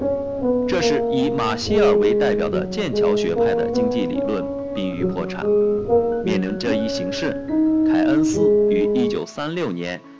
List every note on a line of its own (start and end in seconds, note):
0.00 0.42 C#4
0.42 0.79 B3
0.79 1.62 A#3
1.68 2.50 G#3
2.50 2.91 F#3
2.91 3.33 G#3
3.35 3.73 A#3
3.73 4.13 B3
4.13 4.97 C#4
5.00 5.41 F#3
5.41 5.83 G#3
5.87 6.24 A#3
6.24 6.65 F#3
6.65 7.48 C#4
7.48 8.32 D#4
8.33 9.17 G#3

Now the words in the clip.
这时，以马歇尔为代表的剑桥学派的经济理论濒于破产。面临这一形势，凯恩斯于1936年